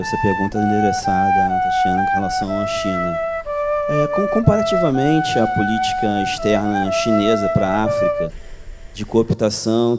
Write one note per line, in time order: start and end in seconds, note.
0.00 0.49 A5
0.52 1.01 F#5
1.03 1.47 G5
1.47 1.96 F#5
1.96 2.20 G5
2.20 2.44 F#5
2.46 3.44 E5
3.44 4.42 D5
4.43 4.91 E5
4.92 6.37 F#5
6.37 6.62 E5
6.62 6.73 F#5
6.73 6.84 G5
6.84 7.82 E5
7.82 8.31 D5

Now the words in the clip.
Essa pergunta é endereçada à Tatiana com relação à China. É, com, comparativamente à política externa chinesa para a África, de cooptação,